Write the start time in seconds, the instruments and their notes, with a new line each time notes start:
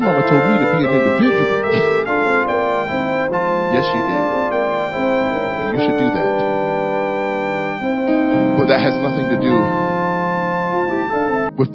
0.00 tuba F4, trombone A4, horn C5, trumpet F5
0.21 tuba E4
0.40 tuba D4
0.61 horn B4
0.81 tuba C4, trombone G4, horn C5, trumpet E5
1.22 tuba G3, horn A#4, trumpet D5
1.63 tuba A3, trumpet E5
2.05 tuba D4, trombone F4, horn A4, trumpet F5
2.24 tuba C4
2.45 tuba A#3, horn D5, trumpet G5
2.87 tuba C4, trombone E4, horn C5
3.29 tuba F3, trombone F4, trumpet A5
3.72 tuba F4
3.92 tuba E4
4.10 tuba D4, horn D5
4.33 tuba C4
4.51 tuba A#3, trumpet G5
4.91 tuba C4, trombone E4, horn C5
5.32 tuba C#4, horn A#4
5.55 horn A4
5.74 tuba D4, trombone D4, trumpet F#5
6.12 tuba G3, horn B4, trumpet G5
7.80 tuba C4, trombone E4, horn C5
9.44 tuba F3, trombone F4, trumpet A5
10.71 tuba F4
10.87 tuba E4, trombone G4
11.09 tuba D4, trombone A4, horn F5
11.27 tuba C4, horn E5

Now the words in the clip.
mama told me to be an individual. yes, she did. And you should do that. But that has nothing to do with